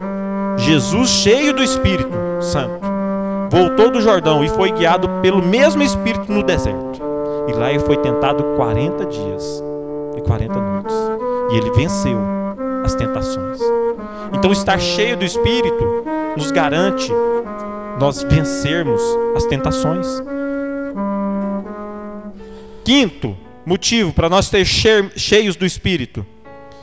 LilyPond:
\new Staff \with { instrumentName = "bassoon" } { \time 4/4 \tempo 4 = 86 g2 c'4 f4 | g4 c'4 a4 fis4 | g4 c4 d2~ | d2. g8 a8 |
b4 g4 c'4. ais8 | gis8 g8 f4 ais4 dis'8 cis'8 | c'8 ais8 gis4 cis'4 ais4 | c'4 cis'4 g4 gis4 | }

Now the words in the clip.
Jesus cheio do Espírito Santo, voltou do Jordão e foi guiado pelo mesmo Espírito no deserto. E lá ele foi tentado 40 dias e 40 noites. E ele venceu as tentações. Então, estar cheio do Espírito nos garante nós vencermos as tentações. Quinto motivo para nós ser cheios do Espírito,